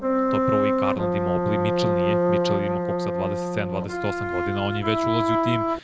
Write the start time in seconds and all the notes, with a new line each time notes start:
0.00 C4
0.96 F3
3.88 F4
4.81 E4